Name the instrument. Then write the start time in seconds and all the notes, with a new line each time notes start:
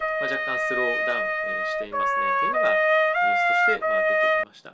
trumpet
0.00 D#5
1.91 C#5
2.53 D#5
3.13 F5
3.81 D#5